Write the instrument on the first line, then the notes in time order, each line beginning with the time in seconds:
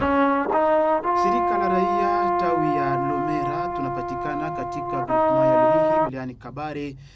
trombone
0.00 C#4
0.52 D#4
1.02 F4
5.08 D#4